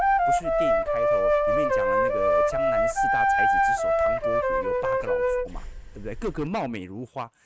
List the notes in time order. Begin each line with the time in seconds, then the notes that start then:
0.00 G5
0.18 F5
0.43 E5
0.85 D5
1.69 C5
2.08 D5
2.50 E5
2.95 G5
3.77 E5
4.21 D5
4.41 C5
4.62 B4
4.82 C5
5.05 B4